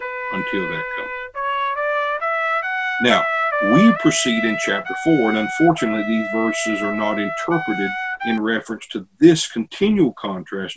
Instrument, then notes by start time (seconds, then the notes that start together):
trumpet
0.00 B4
1.34 C#5
1.75 D5
2.20 E5
2.62 F#5
3.09 E5
3.51 D5
3.95 E5
4.84 F#5
5.77 E5
7.50 F#5
8.19 G5